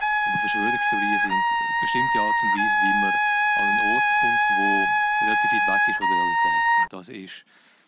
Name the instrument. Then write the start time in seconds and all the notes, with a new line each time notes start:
trumpet
0.00 G#5
1.29 A#5
2.57 G#5
6.00 A#5